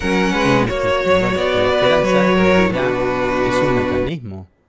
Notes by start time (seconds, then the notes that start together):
0.00 F#3 C#4 A#4 F#5
0.32 G#3 B4
0.66 A#3 F#4 C#5
1.04 F#3
1.35 B3 D5
1.69 B4
2.02 F#3 C#5
2.35 A#4
2.56 E4
2.71 B2 D4 F#4 B4